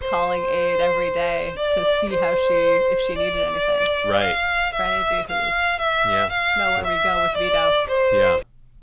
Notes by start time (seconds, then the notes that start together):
0.01 C5
1.56 D5
2.10 C5
3.15 D5
4.20 F5
4.72 E5
5.28 F5
5.78 E5
6.29 F5
6.83 E5
7.34 D5
7.88 C5